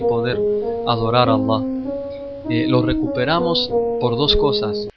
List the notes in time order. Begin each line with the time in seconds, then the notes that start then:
0.00 A#3
0.31 G#3
0.61 A#3
1.23 C4
1.84 C#4
2.44 D#4
3.04 C#4
3.37 B3
3.70 A#3
4.25 G#3